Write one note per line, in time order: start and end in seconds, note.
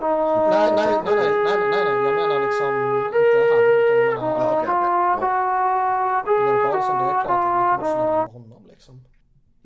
0.00 1.03 D#4
1.05 3.12 G#4
3.12 4.16 A#4
4.20 4.66 D#4
4.66 5.18 F4
5.21 6.24 F#4
6.26 6.73 G#4
6.73 7.25 F#4
7.27 7.79 F4
7.80 8.27 D#4